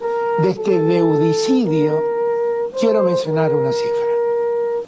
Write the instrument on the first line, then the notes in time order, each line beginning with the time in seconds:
horn
0.00 A#4
0.56 A4
1.64 A#4
2.72 C5
3.24 A#4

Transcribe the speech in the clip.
de este deudicidio, quiero mencionar una cifra.